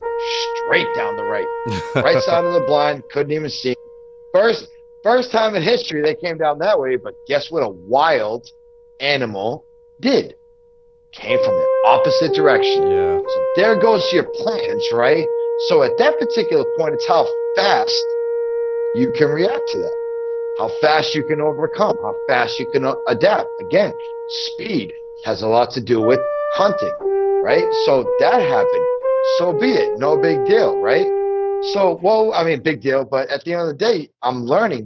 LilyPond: \new Staff \with { instrumentName = "horn" } { \time 4/4 \tempo 4 = 60 ais'2 c''4 ais'4~ | ais'1~ | ais'2.~ ais'16 c''8.~ | c''16 g'4 c''4 ais'4.~ ais'16~ |
ais'1~ | ais'1~ | ais'2 d''4 g'8 a'8 | b'4 c''8 gis'8 g'2 | }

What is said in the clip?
straight down the right, right side of the blind, couldn't even see. First, first time in history they came down that way, but guess what? A wild animal did came from the opposite direction. Yeah. So there goes your plans, right? So at that particular point, it's how fast you can react to that, how fast you can overcome, how fast you can uh, adapt. Again, speed has a lot to do with hunting, right? So that happened. So be it. No big deal, right? So, well, I mean, big deal, but at the end of the day, I'm learning